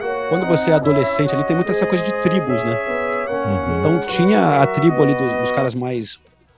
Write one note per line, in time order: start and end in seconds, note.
0.00 0.42 A#3
0.00 0.41 F#4
0.00 0.42 C#5
0.00 0.81 F#5
0.41 0.83 C4
0.41 0.82 D#4
0.41 0.83 D#5
0.83 1.63 C#4
0.83 1.23 E4
0.83 1.64 C#5
0.83 1.25 E5
1.25 1.65 F#4
1.25 2.47 D#5
1.63 2.44 G#3
1.63 3.28 G#4
1.63 2.46 C5
2.46 2.86 C#4
2.46 4.06 C#5
2.46 3.27 E5
2.87 3.27 B3
3.27 3.67 A#3
3.27 4.07 C#4
3.27 4.48 F#5
3.67 4.08 G#3
4.06 4.89 F#3
4.06 5.68 F#4
4.06 4.46 B4
4.46 4.87 A#4
4.46 4.89 E5
4.88 5.68 B3
4.88 5.68 B4
4.88 5.68 D#5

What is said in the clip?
quando você é adolescente, ali tem muita essa coisa de tribos, né? Uhum. Então tinha a tribo ali dos, dos, caras mais